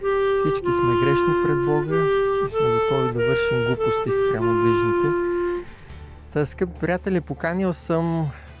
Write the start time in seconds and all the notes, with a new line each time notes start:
0.00 G4
0.61 F4
1.87 G4
2.51 A4
3.14 A#4
3.76 A4
4.06 G4
4.38 F4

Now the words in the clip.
Всички сме грешни пред Бога и сме готови да вършим глупости спрямо ближните. Та, скъпи приятели, поканил съм